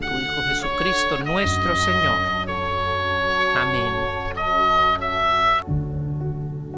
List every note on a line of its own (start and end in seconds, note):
0.01 0.62 F#5
0.62 1.24 C#5
1.25 2.47 D#5
2.47 4.34 C#5
4.36 4.98 D#5
5.01 5.62 E5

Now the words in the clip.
tu Hijo Jesucristo, nuestro Señor. Amén.